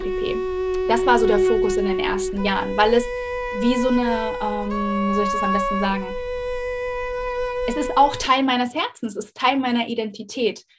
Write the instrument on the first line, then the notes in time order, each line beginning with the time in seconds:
viola
0.00 F#4
2.36 B4
4.70 C#5
5.89 B4